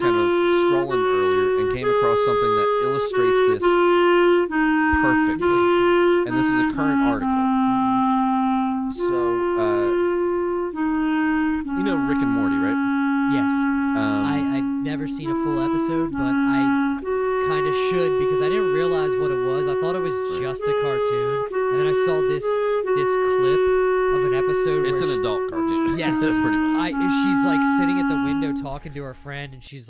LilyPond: \new Staff \with { instrumentName = "clarinet" } { \time 4/4 \tempo 4 = 67 f'4 fis'4 gis'4. fis'8 | f'4 dis'4 f'4 dis'8 cis'8 | c'2 f'2 | dis'4 cis'2.~ |
cis'4 e'4 cis'4 fis'4~ | fis'2. gis'4 | fis'4 gis'8 fis'2~ fis'8~ | fis'8 e'8 dis'4 cis'2 | }